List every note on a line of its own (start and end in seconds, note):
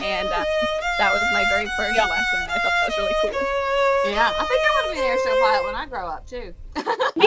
0.00 0.81 D#5
0.81 1.63 F5
1.65 2.47 F#5
2.48 2.88 F5
2.88 3.30 D#5
3.32 4.12 C#5
4.12 4.94 D#5
4.95 5.77 C5